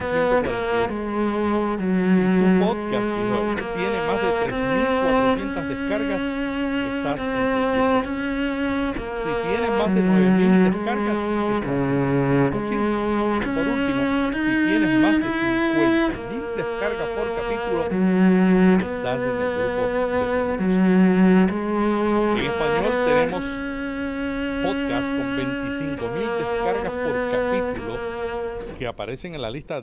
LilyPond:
\new Staff \with { instrumentName = "cello" } { \time 4/4 \tempo 4 = 67 b8 ais8 gis4 fis4 gis4 | ais4 c'4 cis'2 | c'4 cis'4 ais4 fis4 | gis4 cis4 gis4 cis'4 |
dis'4 e'4 ais2 | fis4 b2 fis4 | gis4 ais8 b8 cis'2~ | cis'4 ais4 b4 ais4 | }